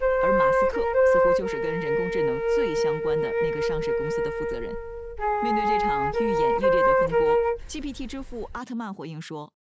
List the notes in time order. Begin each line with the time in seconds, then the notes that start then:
0.00 C5
0.72 A#4
0.93 C5
1.41 A#4
5.18 G#4
6.13 A#4
6.61 C5
7.10 A#4